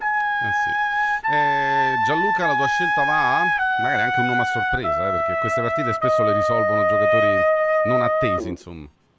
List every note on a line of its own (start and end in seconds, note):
0.00 1.20 G#5
1.22 2.41 A5
2.41 3.58 G#5
3.58 4.78 F#5
4.83 6.01 E5
6.01 8.40 D#5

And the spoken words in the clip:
Eh sì. Eh, Gianluca, la tua scelta va? Magari anche un nome a sorpresa, eh, perché queste partite spesso le risolvono giocatori non attesi, insomma.